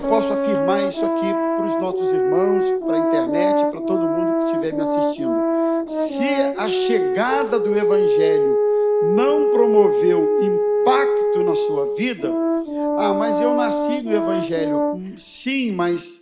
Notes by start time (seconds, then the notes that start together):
0.00 C#4
0.93 E4
1.89 F#4
2.80 E4
3.26 D4
3.74 E4
4.69 D4
5.15 E4
5.86 D#4
6.08 C#4
6.53 F#4
7.28 A4
7.48 G#4
12.18 E4
12.65 D4
14.04 E4
14.54 D4